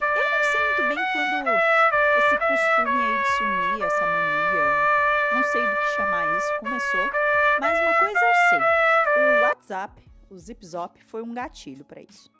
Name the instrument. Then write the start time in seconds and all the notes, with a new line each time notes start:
trumpet
0.01 D5
0.95 F#5
1.45 E5
1.91 D5
2.40 E5
2.85 C#5
3.80 D5
6.64 C#5
7.13 D5
7.62 E5
8.14 F5
8.59 E5
9.05 D5